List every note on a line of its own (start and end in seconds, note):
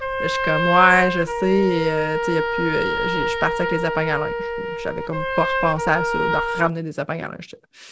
0.00 1.26 C5
1.26 5.09 A#4
5.12 5.76 C5
5.77 6.70 A#4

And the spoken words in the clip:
je suis comme, ouais, je sais, euh, tu a plus. Euh, je suis partie avec les épingles à linge. J'avais comme pas repensé à ça, de ramener des épingles à linge.